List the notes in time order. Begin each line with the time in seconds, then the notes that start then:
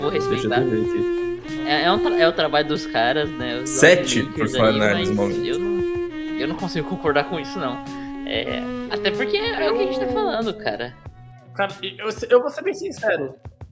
0.00 G4
0.45 F4
1.44 D#4
1.85 F4
2.36 D#4
4.67 G#4
4.93 F#4
5.17 F4
6.10 D#4
6.58 C#4
8.45 B3
8.88 G#3
9.38 C#4